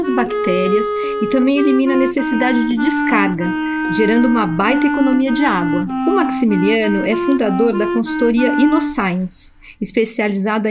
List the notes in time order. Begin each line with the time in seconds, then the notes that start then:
0.00 F#4
0.26 G#4
1.54 G4
1.82 F4
2.14 D#4
2.74 D4
3.37 D#4
4.62 D4
5.24 D#4
5.55 D4
5.85 C4
6.46 D4
6.79 D#4
7.08 F4
7.41 C4
7.70 F4
8.02 D#4
8.33 D4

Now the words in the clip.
as bactérias e também elimina a necessidade de descarga, gerando uma baita economia de água. O Maximiliano é fundador da consultoria InnoScience, especializada